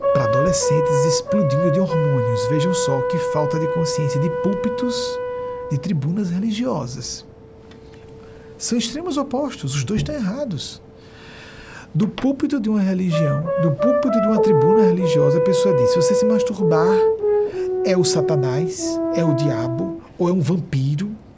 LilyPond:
\new Staff \with { instrumentName = "horn" } { \time 4/4 \tempo 4 = 96 cis''4 b'4 cis''4 b'4~ | b'1~ | b'4. a'2~ a'8~ | a'1~ |
a'1~ | a'4 d''8 cis''8 d''8 e''8 a'4 | b'2~ b'8 a'4 gis'8 | fis'2 e'2 | }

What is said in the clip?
para adolescentes explodindo de hormônios. Vejam só que falta de consciência de púlpitos, de tribunas religiosas. São extremos opostos, os dois estão errados. Do púlpito de uma religião, do púlpito de uma tribuna religiosa, a pessoa diz: se você se masturbar, é o Satanás, é o diabo, ou é um vampiro,